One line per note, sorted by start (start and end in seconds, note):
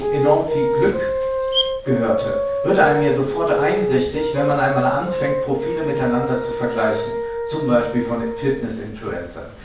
0.00 0.44 G#4
0.47 0.91 A#4
0.91 1.83 C5
1.84 2.75 C#5
2.75 3.20 A#4
3.23 4.12 G#4
4.12 4.34 A#4
4.34 4.56 C5
4.56 5.02 C#5
5.04 5.49 C5
5.49 8.69 A#4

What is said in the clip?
enorm viel Glück gehörte, wird einem mir sofort einsichtig, wenn man einmal anfängt, Profile miteinander zu vergleichen. Zum Beispiel von Fitness-Influencern.